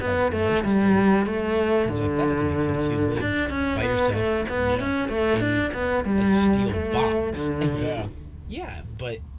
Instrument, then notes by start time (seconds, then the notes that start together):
cello
0.00 B3
0.32 A3
0.64 G3
1.26 A3
1.88 D3
3.20 D4
3.49 C#4
3.81 B3
4.13 A3
4.49 B3
4.79 C#4
5.09 A3
5.39 D4
5.73 B3
6.04 G3
6.72 A3
7.33 D3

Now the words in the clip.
finds it really interesting because they're like that doesn't make sense. You live by yourself Yeah. in a steel box. And you're like, Yeah. Yeah, but